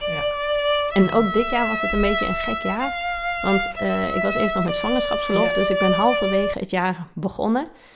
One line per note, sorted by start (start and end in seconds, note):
0.00 0.91 D5
0.91 2.78 E5
2.80 3.73 F5
3.75 4.67 E5
4.67 6.54 D5